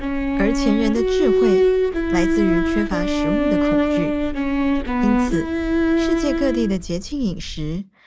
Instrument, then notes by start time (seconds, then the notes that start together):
viola
0.00 C#4
0.95 F#4
1.93 E4
2.89 D4
4.34 C#4
4.86 B3
5.30 E4